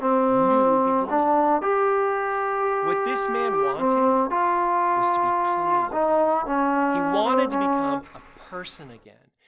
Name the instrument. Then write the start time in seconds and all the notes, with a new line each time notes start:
trombone
0.00 C4
1.09 D4
1.61 G4
3.77 C4
4.30 F4
5.92 D#4
6.45 C#4
7.23 C4
7.49 C#4